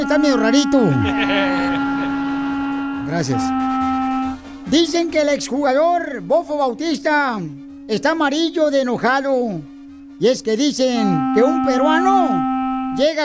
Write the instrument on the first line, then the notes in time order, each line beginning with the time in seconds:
clarinet
0.00 C#4
3.29 C4
4.36 C#4
10.91 C4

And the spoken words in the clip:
estás medio rarito. Gracias. Dicen que el exjugador Bofo Bautista está amarillo de enojado. Y es que dicen que un peruano llega